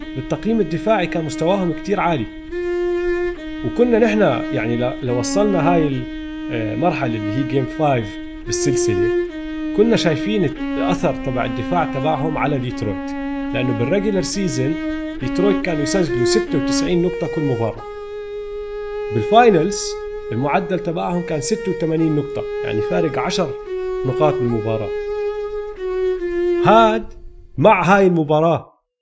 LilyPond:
\new Staff \with { instrumentName = "viola" } { \time 4/4 \tempo 4 = 71 dis'2. f'4 | dis'2 cis'4 dis'4~ | dis'2 f'4 dis'4~ | dis'8 cis'8 c'2 cis'4~ |
cis'4 dis'4 cis'8 dis'8 f'8 cis'8 | ais'4 gis'2.~ | gis'4 ais'4 gis'2 | fis'4 gis'4. fis'8 f'4 | }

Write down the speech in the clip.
بالتقييم الدفاعي كان مستواهم كتير عالي. وكنا نحن يعني لو وصلنا هاي المرحله اللي هي game 5 بالسلسلة. كنا شايفين الأثر تبع الدفاع تبعهم على ديترويت. لأنه بال regular season ديترويت كانوا يسجلوا 96 نقطة كل مباراة. بال finals المعدل تبعهم كان 86 نقطة يعني فارق 10 نقاط بالمباراة. هاد مع هاي المباراة